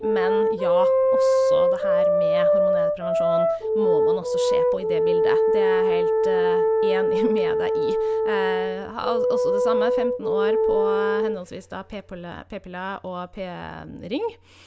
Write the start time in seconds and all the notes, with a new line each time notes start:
0.00 A4
0.58 C5
1.79 D5
3.00 E5
3.61 A4
4.21 B4
4.79 A4
9.02 B4
10.21 A4